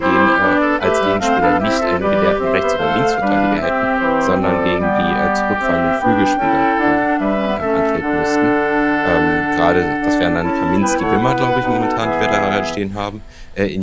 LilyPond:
<<
  \new Staff \with { instrumentName = "flute" } { \time 4/4 \tempo 4 = 150 c''4 d''4 e''4 f''4 | e''4 d''4 e''4 f''4~ | f''4 e''4 c''4 d''4~ | d''2 e''4 g''4~ |
g''4 fis''4 e''2 | fis''1~ | fis''2 a''4 g''8 fis''8~ | fis''2 e''2 | }
  \new Staff \with { instrumentName = "oboe" } { \time 4/4 g'4. a'8 b'4 c''8 a'8 | g'8 a'8 b'4 c''2 | b'4 g'2 a'4 | g'1 |
a'2 b'4 a'4~ | a'1~ | a'2. b'8 cis''8 | b'4. a'8 gis'2 | }
  \new Staff \with { instrumentName = "clarinet" } { \time 4/4 e'4 d'4 g'4 c'8 d'8 | e'8 f'8 g'2 a'4 | d'4 c'2. | b2 c'4 d'4 |
e'4. d'4 cis'16 b16 cis'4 | d'1~ | d'2 e'2~ | e'4 dis'4 b2 | }
  \new Staff \with { instrumentName = "bassoon" } { \time 4/4 c'4 b4 a8 g8 a8 b8 | c'4 g4 c'8 b8 a4 | g4 c'4 e4 f4 | g2 c'4 b4 |
cis'4 d'4 g4 a4 | d1~ | d4 d'4 cis'4 b8 a8 | b4 b,4 e2 | }
>>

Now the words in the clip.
gehen, äh, als Gegenspieler nicht einen gelehrten Rechts- oder Linksverteidiger hätten, sondern gegen die äh, zurückfallenden Flügelspieler ähm, äh, antreten müssten. Ähm, Gerade, das wären dann Kaminski, Wimmer, glaube ich, momentan, die wir da gerade stehen haben. Äh, in